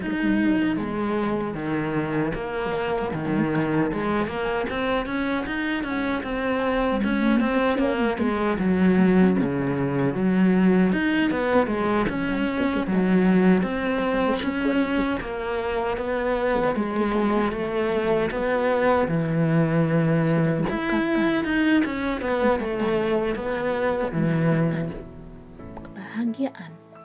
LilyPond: \new Staff \with { instrumentName = "cello" } { \time 4/4 \tempo 4 = 77 dis'4 gis4 dis4 ais4 | dis4 gis8 ais8 c'8 cis'8 dis'8 cis'8 | c'4 cis'8 c'8 ais8 gis8 fis4 | cis4 fis4 dis'8 b8 gis8 cis'8~ |
cis'8 fis4 c'4 cis'4 ais8~ | ais8 b4 gis4 a4 b8~ | b8 e2 e'4 dis'8 | cis'8 b8 a4 b4 e4 | }